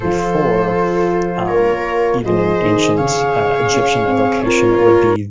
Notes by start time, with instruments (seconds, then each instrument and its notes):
0.00 tuba F3, horn F4, viola A4, flute C5
1.46 tuba A#3, viola A#4, flute C#5
2.24 tuba F3, horn G#4, viola C5, flute D#5
2.61 tuba D#3
2.96 tuba C#3, viola C#5, flute F5
3.70 tuba C#4
4.06 tuba C4
4.41 viola F4, horn A#4, flute C#5
4.78 tuba A#3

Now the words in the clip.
before um, even in ancient uh, Egyptian evocation, it would be